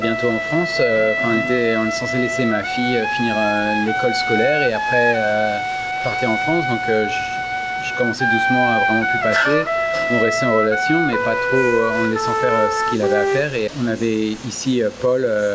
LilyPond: \new Staff \with { instrumentName = "trumpet" } { \time 4/4 \tempo 4 = 143 e''1~ | e''2~ e''16 fis''4 gis''8.~ | gis''4~ gis''16 fis''2 gis''8.~ | gis''16 fis''2.~ fis''8.~ |
fis''2.~ fis''8 g''8~ | g''4. fis''8 e''8 d''8 e''4~ | e''4. fis''4 b'4.~ | b'4 a'2 g'4 | }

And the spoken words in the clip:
bientôt en France. on, était, on était censé laisser ma fille finir l'école scolaire et après partir en France. Donc je commençais doucement à vraiment plus passer. On restait en relation, mais pas trop euh, en laissant faire euh, ce qu'il avait à faire. Et on avait ici euh, Paul,